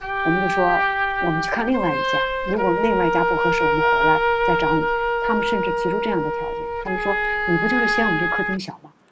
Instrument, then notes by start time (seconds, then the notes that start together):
oboe
0.00 G4
1.72 C5
2.57 A#4
6.85 G#4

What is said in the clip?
我们就说我们去看另外一家，如果另外一家不合适，我们回来再找你。他们甚至提出这样的条件，他们说你不就是嫌我们这客厅小吗？